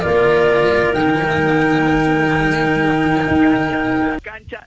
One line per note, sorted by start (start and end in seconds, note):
0.00 0.92 A#3
0.00 0.93 F4
0.00 4.19 A#4
0.00 0.93 D5
0.92 3.25 D#3
0.92 4.18 D#4
0.92 4.19 G5
3.27 4.19 D#4